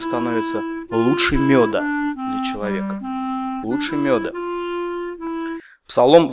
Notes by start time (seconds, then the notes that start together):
0.00 E4
0.88 F4
1.31 E4
1.74 D4
2.15 C4
2.58 G3
3.00 C4
3.66 D4
3.87 E4
4.31 F4
5.17 E4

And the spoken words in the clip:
становится лучше меда для человека. Лучше меда. Псалом